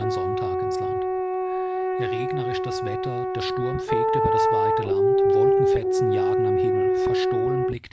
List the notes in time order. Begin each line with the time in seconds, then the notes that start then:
0.00 F#4
3.87 A4
4.86 G4
5.81 F#4